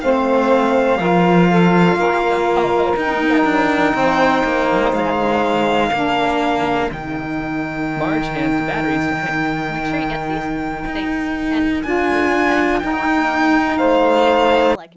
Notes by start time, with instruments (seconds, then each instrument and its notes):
0.00 cello A3, saxophone C4 C5, violin F5
0.99 cello F3, saxophone F4 A#4
1.49 saxophone A4
1.95 cello A#3, saxophone A#4
2.96 cello D#4, saxophone D#4, violin G5
3.44 cello D4
3.93 cello C4, saxophone C5
4.43 cello A#3
4.92 cello G#3, violin F5
5.88 cello A#3, saxophone D4 A#4
6.90 cello D#3, saxophone D#4, violin G5
10.85 cello D#4
11.82 cello D4, saxophone F4, violin G#5
12.79 saxophone D#4, cello D#4, violin G5
13.77 cello A3, saxophone C5, violin F5